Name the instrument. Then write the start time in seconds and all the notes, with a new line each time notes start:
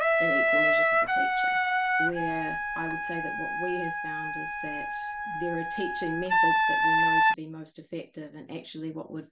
trumpet
0.00 E5
1.07 F#5
2.12 G#5
6.30 A5